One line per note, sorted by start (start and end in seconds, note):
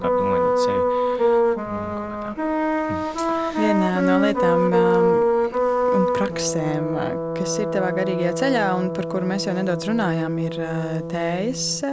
0.00 1.18 B3
1.18 1.55 A#3
1.55 2.34 G#3
2.36 3.14 D#4
3.14 3.53 E4
3.53 3.93 D#4
3.93 4.32 C#4
4.33 4.70 B3
4.70 5.49 A#3
5.52 6.28 B3
6.28 11.81 E3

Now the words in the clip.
kā pilnveidot sevi. Nu, kā tā. Hm. Viena no lietām, um, un praksēm, kas ir tavā garīgajā ceļā, un par kuru mēs jau nedaudz runājām, ir tējas